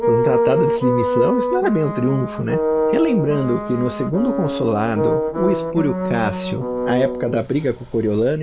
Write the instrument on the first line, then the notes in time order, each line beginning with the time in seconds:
bassoon
0.00 A#3
0.79 B3
1.61 G#3
2.47 D#3
3.28 G#3
4.12 C#3
4.94 D#3
5.32 E3
5.75 F#3
6.57 B2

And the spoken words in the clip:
Por um tratado de submissão. Isso não era bem um triunfo, né? Relembrando que no segundo consulado, o Espúrio Cássio, à época da briga com o Coriolano,